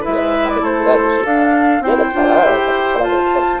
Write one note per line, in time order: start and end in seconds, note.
0.00 1.22 E4
0.00 0.60 B4
0.00 0.49 E5
0.07 0.60 G#3
0.49 0.64 D5
0.60 1.20 A3
0.60 1.82 A4
0.60 1.24 C5
1.23 1.83 D4
1.23 1.80 D4
1.23 1.82 F5
1.80 2.10 C4
1.80 2.12 E4
1.80 3.60 C5
1.80 3.02 G5
2.12 2.42 D4
2.12 2.42 F4
2.42 3.02 E4
2.42 3.00 G4
3.00 3.60 F4
3.00 3.60 A5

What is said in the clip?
yang patut dibela itu si A. Dia ada kesalahan, tapi kesalahan yang besar si